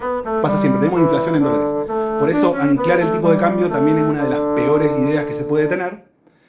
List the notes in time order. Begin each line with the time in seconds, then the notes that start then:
0.00 B3
0.25 A3
0.45 G3
0.94 E3
1.39 D3
1.87 A3
2.31 D4
2.51 C#4
2.76 B3
2.99 A3
3.22 G3
3.68 A3
4.16 D3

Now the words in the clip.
Pasa siempre, tenemos inflación en dólares. Por eso anclar el tipo de cambio también es una de las peores ideas que se puede tener,